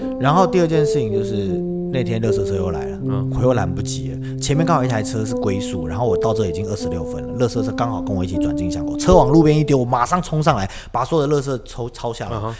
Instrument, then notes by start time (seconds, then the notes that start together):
tuba
0.00 C4
0.33 B3
0.71 A3
1.08 G3
1.46 F3
2.24 G3
2.99 C3
4.53 C4
5.28 B3
6.03 A3
6.79 B3
7.55 C4
8.33 D4
9.07 A3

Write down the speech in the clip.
然后第二件事情就是那天乐色车又来了，嗯我又来不及了。前面刚好一台车是龟速，然后我到这已经二十六分了，乐色车刚好跟我一起转进巷口，车往路边一丢，我马上冲上来，把所有的乐色抽抄下楼。